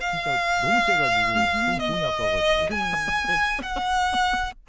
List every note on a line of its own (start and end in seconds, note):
0.00 1.79 F5
1.79 2.70 D#5
2.70 3.61 G#5
3.62 4.52 F#5